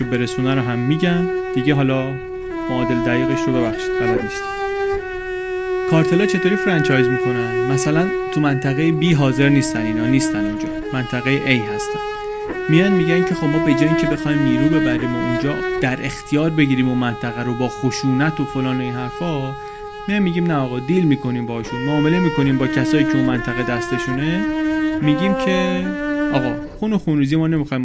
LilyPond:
\new Staff \with { instrumentName = "cello" } { \time 4/4 \tempo 4 = 72 fis'2. e'4~ | e'8 fis'8 g'4 fis'2~ | fis'2. dis'4~ | dis'4 gis'2 fis'4 |
e'4 dis'4 e'8 fis'8 gis'4~ | gis'1~ | gis'2 ais'4 dis'4 | f'4 dis'4 c'4 d'4 | }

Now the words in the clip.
رو برسونه رو هم میگم. دیگه حالا معادل دقیقش رو ببخشید بلد نیستم. کارتلا چطوری فرانچایز می‌کنن؟ مثلا تو منطقه بی حاضر نیستن اینا نیستن اونجا. منطقه A هستن. میان میگن که خب ما به جای اینکه بخوایم نیرو ببریم و اونجا در اختیار بگیریم و منطقه رو با خشونت و فلان و این حرفا میان میگیم نه آقا دیل می‌کنیم باشون معامله می‌کنیم با کسایی که اون منطقه دستشونه. میگیم که آقا خون و خونریزی ما نمی‌خوایم